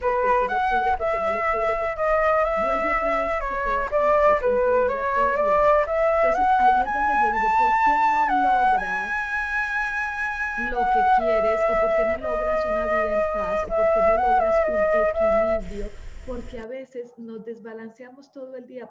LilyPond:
\new Staff \with { instrumentName = "flute" } { \time 4/4 \tempo 4 = 123 b'4 fis''4 e''2 | dis''4 e''2 cis''4 | d''4 b'4 cis''4 d''4 | e''4 fis''4 gis''4 a''4~ |
a''4 fis''4 gis''2~ | gis''2 fis''4 e''4~ | e''4 dis''2. | e''4 fis''8 e''8 dis''4 e''4 | }